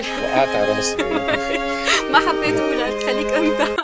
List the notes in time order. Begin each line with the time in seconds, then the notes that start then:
0.00 C4 G#4 D#5 G#5
0.97 C#4 C#5 F5
1.89 D#4 G4 A#4 D#5
2.83 G#3 G#4 C5